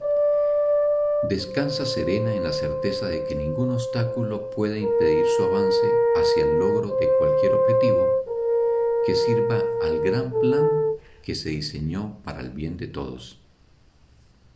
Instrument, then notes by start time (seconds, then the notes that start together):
horn
0.00 D5
1.37 C5
4.80 A#4
6.88 C5
8.26 A#4
10.31 A4